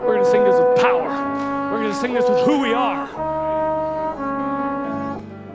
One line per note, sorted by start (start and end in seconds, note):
0.00 1.03 B3
1.05 2.08 C#4
2.11 2.57 B3
2.57 3.09 C#4
3.16 4.15 D#4
4.15 5.19 C#4